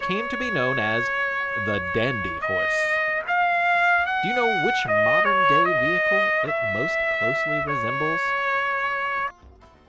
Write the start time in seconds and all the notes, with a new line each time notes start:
0.00 C#5
2.41 D#5
3.27 F5
4.05 F#5
4.87 D#5
5.24 C#5
5.65 D#5
6.47 E5
7.67 C#5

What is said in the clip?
came to be known as the dandy horse. Do you know which modern day vehicle it most closely resembles?